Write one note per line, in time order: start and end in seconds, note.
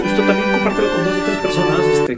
0.00 0.70 G3
0.00 0.36 D4
0.00 0.70 B4
0.00 0.69 G5
0.38 1.42 G4
0.69 1.42 D4
0.69 1.05 C5
0.69 2.07 A5
1.05 1.22 D5
1.23 1.40 E5
1.42 2.07 D3
1.42 2.07 F#4
1.42 1.74 D5
1.74 2.07 A4